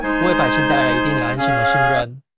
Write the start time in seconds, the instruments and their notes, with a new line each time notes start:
0.00 bassoon G#3, clarinet D#4, oboe C5, flute G#5
1.34 clarinet C#4, bassoon C#4, oboe G#4, flute F5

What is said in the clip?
为百姓带来一定的安心和信任，